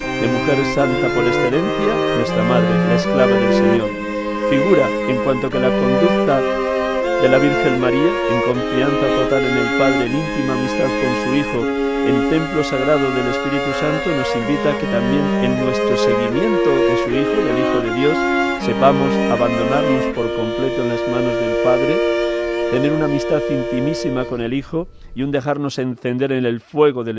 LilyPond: <<
  \new Staff \with { instrumentName = "violin" } { \time 4/4 \tempo 4 = 79 g''4 f''4 dis''4 d''4~ | d''4 c''2~ c''16 d''8.~ | d''16 dis''4 f''4 cis''4 dis''8.~ | dis''16 f''4 gis''2 f''8.~ |
f''2.~ f''8 dis''8~ | dis''4. cis''4 dis''4 f''8~ | f''8 dis''2 d''4.~ | d''1 | }
  \new Staff \with { instrumentName = "violin" } { \time 4/4 c''4. b'8 c''2 | b'4 c''2~ c''16 b'8.~ | b'16 c''2 ais'4 gis'8.~ | gis'4~ gis'16 c''2 gis'8.~ |
gis'16 cis''2.~ cis''8.~ | cis''8 c''4 ais'4 gis'8 fis'8 f'8~ | f'8 ais'4 c''4 ais'4.~ | ais'1 | }
  \new Staff \with { instrumentName = "viola" } { \time 4/4 dis'4 f'4 g'4 gis'4 | g'8 f'8 dis'2~ dis'16 g'8.~ | g'4~ g'16 f'2 dis'8.~ | dis'16 cis'4 dis'2 cis'8.~ |
cis'16 gis'2~ gis'16 ais'4.~ | ais'8 gis'4 f'4 dis'4 cis'8~ | cis'4. c'4 f'4.~ | f'1 | }
  \new Staff \with { instrumentName = "cello" } { \time 4/4 c4 d4 dis4 f4 | g4 gis2~ gis16 g8.~ | g16 c'4 a4 ais4 c'8.~ | c'16 cis'4 gis2 cis'8.~ |
cis'2 c'8 ais8 gis8 g8~ | g8 gis4 ais4 c'4 cis'8~ | cis'8 g4 a4 ais4.~ | ais1 | }
>>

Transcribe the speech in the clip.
de mujer santa por excelencia, nuestra madre, la esclava del Señor. Figura en cuanto que la conducta de la Virgen María, en confianza total en el Padre, en íntima amistad con su Hijo, en templo sagrado del Espíritu Santo, nos invita a que también en nuestro seguimiento de su Hijo, del Hijo de Dios, sepamos abandonarnos por completo en las manos del Padre, tener una amistad intimísima con el Hijo y un dejarnos encender en el fuego del